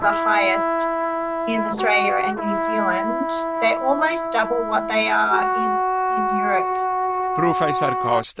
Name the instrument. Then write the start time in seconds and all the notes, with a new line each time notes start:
trombone
0.01 E4
1.78 F#4
2.37 E4
5.30 F#4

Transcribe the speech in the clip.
the highest in Australia and New Zealand. They're almost double what they are in, in Europe. پروفسور کاست